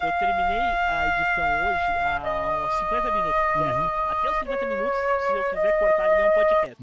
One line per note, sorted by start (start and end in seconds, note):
0.00 2.19 F5
2.22 4.44 D#5
4.45 5.54 C#5
5.54 6.65 D#5